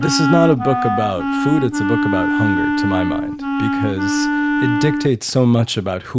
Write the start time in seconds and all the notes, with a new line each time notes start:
0.00 C#4
0.57 B3
1.15 C#4
1.69 D4
3.38 C#4
3.94 D4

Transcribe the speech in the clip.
This is not a book about food. It's a book about hunger, to my mind, because it dictates so much about who